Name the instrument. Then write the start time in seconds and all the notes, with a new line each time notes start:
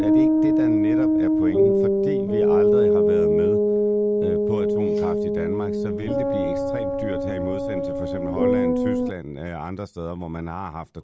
tuba
0.00 D#4
1.53 G3
2.26 G#3
6.07 C#4
8.37 B3